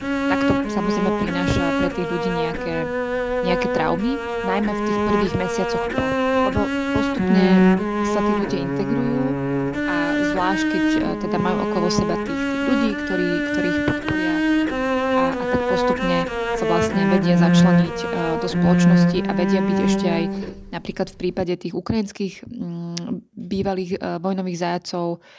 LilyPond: \new Staff \with { instrumentName = "cello" } { \time 4/4 \tempo 4 = 94 cis'4 gis4 cis'4 ais4 | b2~ b16 ais4 gis8.~ | gis16 ais4 c'4 cis'4 fis8.~ | fis16 gis4 cis2 d'8.~ |
d'16 dis'4 gis2 cis'8.~ | cis'16 d'4.~ d'16 dis'4 c'4 | b4 c'8 ais8 a8 g8 f4 | ais4 f4 g2 | }